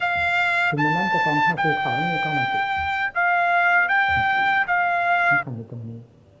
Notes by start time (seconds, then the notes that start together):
0.00 F5
0.77 A5
1.57 G5
3.14 F5
3.88 G5
4.67 F5